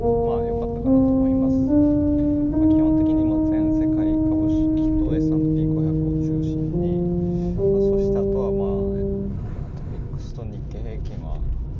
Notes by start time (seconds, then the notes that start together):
0.00 A#3
0.83 C4
1.67 D4
2.52 D#4
5.07 D#3
6.72 F3
7.57 G3